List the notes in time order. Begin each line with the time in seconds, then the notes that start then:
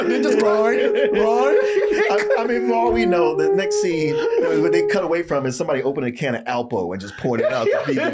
0.00 G#4
2.51 F#4
2.77 F4
3.32 G4
3.60 G#4
3.90 A#4
4.44 G#4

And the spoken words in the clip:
And then just Run, run. run. I, I mean, for all we know, the next scene, what they cut away from is somebody opening a can of Alpo and just pouring it out to feed the